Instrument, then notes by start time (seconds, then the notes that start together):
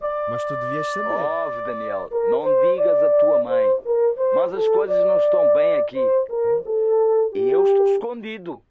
horn
0.01 D5
2.11 A#4
2.42 C5
2.77 D5
3.47 C5
3.85 A#4
4.16 C5
4.54 A4
4.87 D5
5.93 C5
6.29 A#4
6.65 A4
7.32 G4